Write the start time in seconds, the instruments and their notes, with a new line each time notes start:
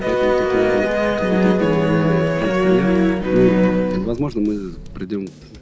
0.00 cello B3, viola F#4, violin D#5
0.42 cello A#3
0.84 cello G#3, viola G#4
1.21 cello F#3
1.60 cello E3, violin C#5
2.42 cello F#3 A#3, viola F#4
2.83 viola E4
3.20 cello B2 F#3, viola D#4, violin B4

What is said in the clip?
Поэтому тут, наверное, какого-то единого мнения жестко нет. Ну, возможно, мы придем